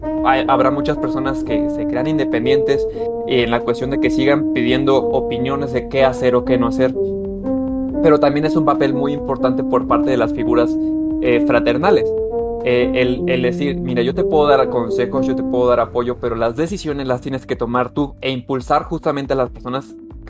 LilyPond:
\new Staff \with { instrumentName = "tuba" } { \time 4/4 \tempo 4 = 123 dis'4 d'4 dis'4 d'4 | dis'4 a4 ais2 | dis'2~ dis'16 ais4.~ ais16~ | ais16 b4 c'4 g4 c'8.~ |
c'16 d'4 dis'4 b4 c'8.~ | c'16 d'4 dis'2 d'8.~ | d'16 a4 ais4 c'8. f4~ | f4 g8 a8 b8 g8 c'4 | }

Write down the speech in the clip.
habrá muchas personas que se crean independientes en la cuestión de que sigan pidiendo opiniones de qué hacer o qué no hacer. Pero también es un papel muy importante por parte de las figuras eh, fraternales. Eh, el, decir, mira, yo te puedo dar consejos, yo te puedo dar apoyo, pero las decisiones las tienes que tomar tú e impulsar justamente a las personas